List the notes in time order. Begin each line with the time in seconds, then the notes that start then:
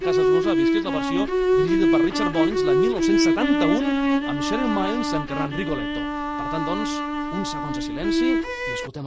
0.01 F#4
0.43 E4
0.84 C#4
1.27 F#4
1.67 E4
2.12 D4
2.33 E4
2.51 F#4
2.98 E4
3.38 D4
3.80 C#4
4.20 D4
5.28 C#4
5.50 D4
8.03 E4
8.43 B4